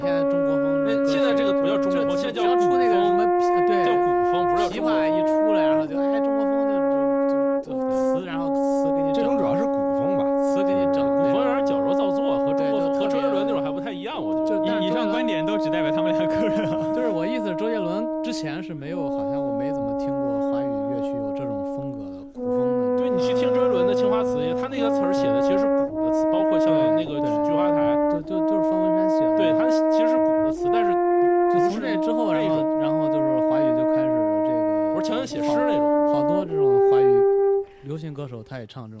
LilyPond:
\new Staff \with { instrumentName = "horn" } { \time 4/4 \tempo 4 = 51 cis'2 f'2 | dis'4 cis'4. c'8 cis'4~ | cis'1 | dis'1 |
cis'2. b4~ | b4 cis'4 dis'4 d'4 | dis'2 f'4 dis'4~ | dis'2 d'4 g'4 | }